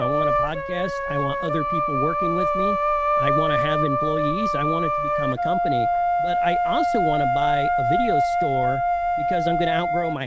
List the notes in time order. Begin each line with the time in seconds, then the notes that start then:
0.00 D5
0.53 C#5
1.48 D5
5.35 F5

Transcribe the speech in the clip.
I want a podcast. I want other people working with me. I want to have employees. I want it to become a company. But I also want to buy a video store because I'm going to outgrow my